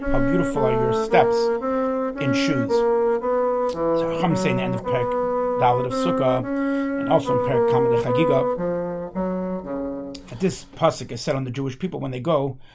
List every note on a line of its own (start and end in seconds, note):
0.00 0.53 C#4
0.53 1.07 A3
1.09 1.59 A#3
1.59 2.13 C4
2.14 2.67 C#4
2.67 3.20 A#3
3.20 3.73 B3
3.73 4.26 E3
4.28 4.82 F#3
4.83 5.88 B3
5.88 6.41 C4
6.41 7.22 C#4
7.24 7.50 B3
7.50 8.04 A#3
8.04 8.56 B3
8.56 9.10 F3
9.14 9.62 F#3
9.62 10.16 C#3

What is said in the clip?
How beautiful are your steps in shoes. So Chacham say in the end of Perik Dalit of Sukkah, and also in Perik Kamad Chagiga, that this pasuk is said on the Jewish people when they go